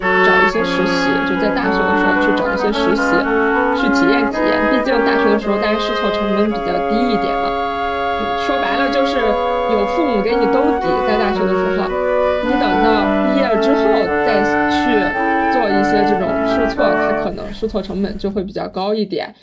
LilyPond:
<<
  \new Staff \with { instrumentName = "flute" } { \time 4/4 \tempo 4 = 111 cis''2~ cis''8 b'8 a'4 | b'4 cis''8 b'8 a'4 gis'4 | dis''4 cis''4 dis''2 | f''1~ |
f''2. fis''4~ | fis''4 cis''4 d''4 fis''4 | e''2 fis''2 | g''4 fis''4 e''4 d''4 | }
  \new Staff \with { instrumentName = "oboe" } { \time 4/4 a'4 gis'2 fis'4~ | fis'8 f'16 dis'16 cis'8 f'8 fis'4 f'4 | gis'4 g'4 c''2 | cis''1~ |
cis''1 | b'4 ais'4 b'2~ | b'4 a'2.~ | a'2~ a'8 g'8 fis'4 | }
  \new Staff \with { instrumentName = "clarinet" } { \time 4/4 fis'4 cis'2~ cis'8 d'8~ | d'8 cis'16 b16 cis'2. | dis'4 cis'4 gis'2~ | gis'1~ |
gis'2. cis'4 | fis'2. d'4~ | d'4 cis'4 d'2 | e'4 d'4 cis'4 a4 | }
  \new Staff \with { instrumentName = "bassoon" } { \time 4/4 fis4 f2 fis4 | gis4 a8 gis8 a8 b8 cis'4 | b4 ais4 gis2 | cis1 |
cis'4 b2 ais4 | b8 gis8 fis4 b4. a8 | g4 a4 d2 | cis4 d4 a,4 d4 | }
>>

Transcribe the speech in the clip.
找一些实习，就在大学的时候去找一些实习，去体验体验。毕竟大学的时候大家试错成本比较低一点嘛，就说白了就是有父母给你兜底，在大学的时候，你等到毕业了之后再去。做一些这种试错，它可能试错成本就会比较高一点。